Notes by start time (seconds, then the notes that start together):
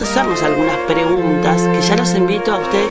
0.00 G3 A#3 A#4 D#5
0.28 A3 F4 C5
0.57 A#3 C#5
0.90 A#4
1.16 F3 A4 C5
2.32 A#3 A#4 C#5
2.61 C4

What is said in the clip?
a hacernos algunas preguntas que ya los invito a ustedes